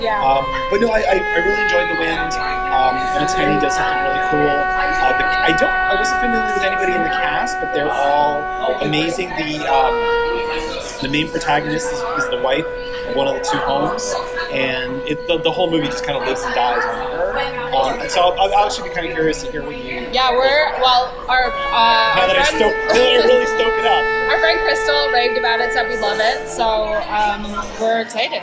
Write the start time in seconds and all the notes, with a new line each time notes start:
0.00 C5
1.07 G#4
2.15 F#4
9.67 A#4
10.73 B4
21.43 C#5
22.52 A4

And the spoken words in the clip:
Yeah. Um, but no, I, I, I really enjoyed The Wind. Um, and Tammi does something really cool. Uh, the, I don't, I wasn't familiar with anybody in the cast, but they're all amazing. The um, the main protagonist is, is the wife one of the two homes, and it, the, the whole movie just kind of lives and dies on her. Um, and so I'll, I'll actually be kind of curious to hear what you. Yeah, we're well. Our uh, Now our that I friend, stoke, now that I really stoke it up. our friend Crystal raved about it, said we love it, so um, we're excited.